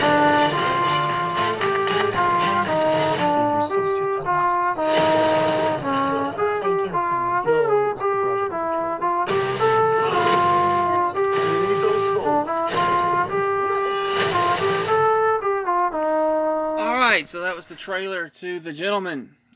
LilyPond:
\new Staff \with { instrumentName = "trombone" } { \time 4/4 \tempo 4 = 113 d'4 f'2 g'4 | f'4 dis'4 d'4 g'4 | f'4 dis'2 cis'4 | gis'8 g'8 f'4 ais'8 gis'8 g'4 |
e'4 f'8 g'8 a'4 f'4~ | f'4 g'2 d'8 e'8 | f'4 g'2 f'8 g'8 | a'4 g'8 f'8 dis'2 | }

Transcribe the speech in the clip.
One of your associates an accident. So you killed someone. No, it was the gravity that killed him. Do you need those phones? All right, so that was the trailer to The Gentlemen.